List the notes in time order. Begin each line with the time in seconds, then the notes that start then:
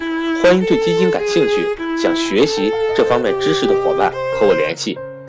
0.00 E4
0.60 A4
1.18 G#4
1.78 E4
2.38 A4
3.24 G4
4.12 C5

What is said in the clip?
欢迎对基金感兴趣、想学习这方面知识的伙伴和我联系。